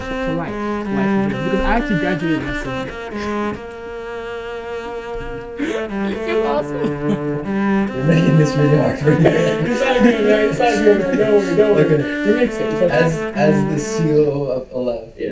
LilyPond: \new Staff \with { instrumentName = "cello" } { \time 4/4 \tempo 4 = 135 c'4 gis4 g4 c'4 | d'4 dis'8 d'8 c'8 ais8 gis4 | ais1~ | ais8. a8 g8 a4 d4~ d16~ |
d8. g4 c'2~ c'16~ | c'16 b8 a4 b4 cis'4 d'16~ | d'8. cis'2~ cis'16 d'4 | a4 b8 a8 g4 a4 | }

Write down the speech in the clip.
for, for life, for life in general, because I actually graduated last summer. this is awesome. You're making this really hard for me. it's not good, man. It's not good, man. Don't worry, don't worry. Okay. We mix it. Okay. As as the CEO of Elev, yeah.